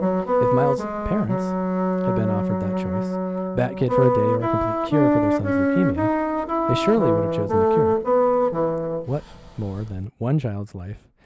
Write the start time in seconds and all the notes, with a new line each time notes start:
0.00 F#3
0.25 B3
0.77 G#3
1.27 F#3
3.87 B3
4.40 E4
4.90 D4
5.42 C#4
5.96 D#4
6.47 E4
6.96 E3
7.47 A3
8.04 B3
8.51 E3